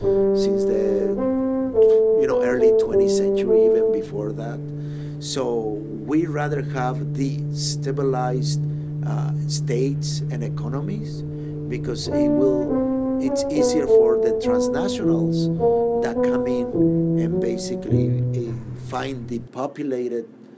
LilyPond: \new Staff \with { instrumentName = "tuba" } { \time 4/4 \tempo 4 = 104 g2 c'4 a4 | b8 a8 g4 a4 d4~ | d1~ | d1~ |
d1~ | d4 d'4 c'4 cis'8 b8 | a4 b4 e4 ais4 | b4 e4 fis4 b,4 | }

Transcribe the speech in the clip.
since the you know early 20th century, even before that. So we rather have the stabilized uh, states and economies because it will. It's easier for the transnationals that come in and basically uh, find the populated